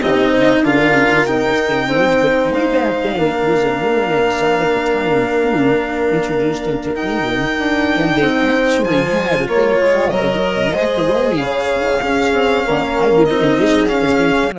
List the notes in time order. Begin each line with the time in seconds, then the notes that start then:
0.00 C4 D#4 G4 D#5
0.30 C5
0.61 D4 F4 A#4 F5
1.25 D#4 G5
1.86 C4 C5
2.51 G#3 F5
3.16 A#3 D4 A#4
6.95 D#4 G5
7.57 D4
8.19 C4 C5
8.82 F3 F4 G#5
9.47 A#3 C#5
9.80 G#3
10.09 F#3 A#4 D#5
10.73 G#3 G#4 C5
11.36 C#3 C#5 F5
12.01 C#4 G#4
12.32 C4
12.64 A#3 A#4
13.24 C4 D#4 D#5
13.58 G#4
13.87 C#4 F5